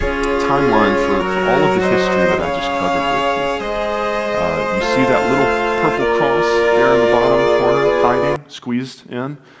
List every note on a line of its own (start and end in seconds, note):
0.00 1.21 C#4
0.00 1.19 F4
0.00 1.19 G#4
0.00 1.79 C#5
1.19 2.39 F#3
1.19 2.39 F#4
1.19 1.79 A#4
1.79 2.40 C5
1.79 2.40 D#5
2.39 3.59 C#3
2.39 4.80 G#4
2.39 3.59 C#5
2.39 3.60 F5
3.59 4.79 G#3
3.59 5.99 C5
3.59 4.80 D#5
4.79 5.99 A3
4.79 8.36 F4
4.79 5.99 F5
5.99 7.79 A#3
5.99 7.20 A#4
5.99 8.36 D5
7.21 8.36 G#4
7.83 8.36 B3